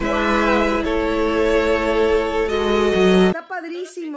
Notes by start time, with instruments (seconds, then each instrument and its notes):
0.00 cello G#3, viola E4, violin B4 E5
0.84 cello A3, violin A4 C#5
2.48 cello G#3, viola F#4, violin D#5
2.94 cello F#3